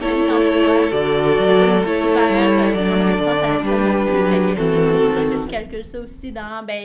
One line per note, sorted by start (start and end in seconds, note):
0.00 0.91 A3
0.00 0.91 E4
0.00 3.64 A4
0.00 0.91 C#5
0.91 1.37 D3
0.91 1.81 F#4
0.91 1.83 D5
1.37 1.83 F#3
1.84 2.28 A3
1.84 2.76 E4
1.84 2.73 C#5
2.28 2.73 G3
2.73 3.19 F#3
2.73 4.56 D4
2.73 3.64 D5
3.19 3.61 D3
3.61 4.07 G3
3.61 4.56 G4
3.61 4.55 B4
4.10 4.56 F#3
4.55 5.00 E3
4.55 5.47 C4
4.55 5.48 F#4
4.55 5.46 A4
5.00 5.46 D#3